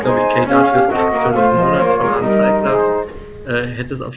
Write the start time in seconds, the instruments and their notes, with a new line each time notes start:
0.00 double bass G#3, trombone D#4, saxophone C5, flute G#5
0.44 double bass C#4, trombone C#4, saxophone G#4, flute F5
0.69 saxophone G4
0.90 double bass C4, trombone F#4, saxophone A4, flute D#5
1.11 double bass A#3, saxophone A#4
1.30 double bass A3, trombone F4, saxophone C5, flute F5
1.55 double bass F3, flute D#5
1.78 double bass A#3, flute C#5
1.99 double bass G#3, saxophone A#4
2.12 saxophone G#4
2.19 double bass G3, trombone D#4, saxophone A#4, flute D#5
2.64 double bass G#3, saxophone G#4, flute C5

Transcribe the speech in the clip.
glaube ich, Kandidat für das Kaktor des Monats von Arne Zeigler. Äh, hätte es auf